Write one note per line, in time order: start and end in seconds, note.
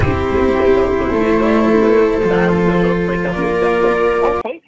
0.00 1.07 C4
0.00 2.21 E4
0.00 1.09 G4
0.00 3.32 C5
1.09 2.23 A3
1.09 3.31 A4
2.22 3.34 F3
2.22 4.41 F4
3.32 4.41 A#3
3.32 4.41 A#4
3.32 4.41 D5